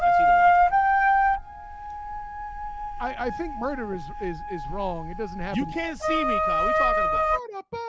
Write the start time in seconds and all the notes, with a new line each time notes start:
0.00 F5
0.70 G5
1.36 G#5
6.00 D#5